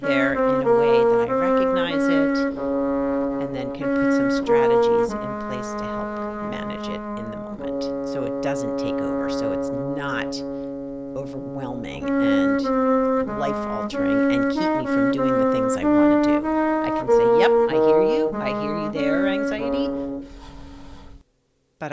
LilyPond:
\new Staff \with { instrumentName = "bassoon" } { \time 4/4 \tempo 4 = 95 cis'8 c'8 ais4 c'4 cis'4 | cis2 cis'4 ais4 | gis1 | cis1~ |
cis2. cis'4 | c'4 gis4 cis'4 dis'8 cis'8 | c'4 d'4 dis'4 ais4 | dis4 gis4 cis'4 cis4 | }